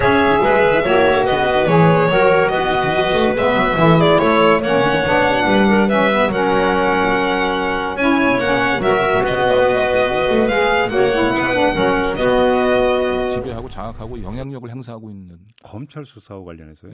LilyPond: <<
  \new Staff \with { instrumentName = "violin" } { \time 4/4 \tempo 4 = 143 e''2. dis''4 | cis''2 dis''2 | e''4. d''8 cis''4 fis''4~ | fis''2 e''4 fis''4~ |
fis''2. gis''4 | fis''4 e''4 dis''2~ | dis''4 f''4 fis''2~ | fis''4 dis''2. | }
  \new Staff \with { instrumentName = "clarinet" } { \time 4/4 cis''4 b'4 cis''4 b'4~ | b'4 ais'4 b'2~ | b'4 a'8 gis'8 a'4 cis''4~ | cis''4 b'8 ais'8 b'4 ais'4~ |
ais'2. cis''4~ | cis''4 ais'4 b'2~ | b'2 cis''4 b'4 | ais'4 fis'2. | }
  \new Staff \with { instrumentName = "saxophone" } { \time 4/4 gis'2 fis'2 | gis'4 fis'2. | b4 e'2 cis'4 | d'2 cis'8 b8 cis'4~ |
cis'2. e'4 | cis'4 fis'2.~ | fis'4 gis'4 fis'8 e'4 d'8 | cis'4 b2. | }
  \new Staff \with { instrumentName = "double bass" } { \time 4/4 cis'4 gis4 ais4 b4 | e4 fis4 b4. a8 | gis8 fis8 e4 a4 ais4 | b4 g2 fis4~ |
fis2. cis'4 | ais4 fis4 b2~ | b8 a8 gis4 ais4 b4 | fis4 b2. | }
>>